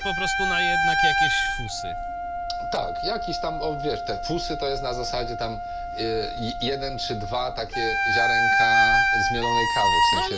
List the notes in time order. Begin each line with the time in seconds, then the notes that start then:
0.00 G5
1.68 F5
7.72 G5
9.41 A#5